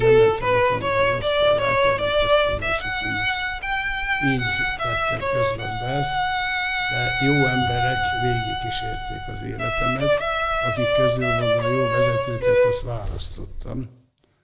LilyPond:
\new Staff \with { instrumentName = "violin" } { \time 4/4 \tempo 4 = 150 a'4 b'4 cis''4 d''4 | cis''4 d''4. e''8 fis''4~ | fis''4 g''2 fis''4 | e''4 cis''4 fis''2~ |
fis''1~ | fis''1 | e''4 d''8 e''4. d''4 | e''8 d''8 cis''2 b'4 | }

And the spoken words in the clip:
lementem a tanulmány osztályra, átjelentkeztem, és akkor így, így lettem közgazdász, de jó emberek végig kísérték az életemet, akik közül mondom, jó vezetőket azt választottam,